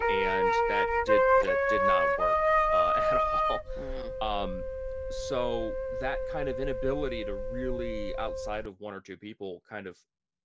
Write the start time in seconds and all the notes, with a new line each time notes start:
0.00 A#4
1.07 C5
1.46 C#5
2.18 D#5
3.59 C5